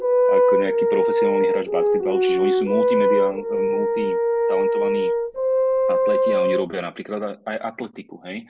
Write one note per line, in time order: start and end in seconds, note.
0.00 0.65 B4
0.65 1.65 A#4
1.66 1.99 G#4
1.99 2.65 F#4
2.65 3.32 B4
3.34 5.34 A#4
5.34 6.66 C5